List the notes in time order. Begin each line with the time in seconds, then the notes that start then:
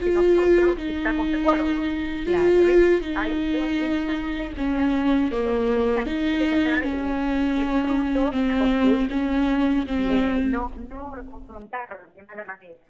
0.00 F4
0.76 D#4
2.26 F4
3.01 D#4
4.57 C#4
5.31 A#3
6.06 D#4
6.81 C#4
8.32 C4
9.10 C#4
9.86 C4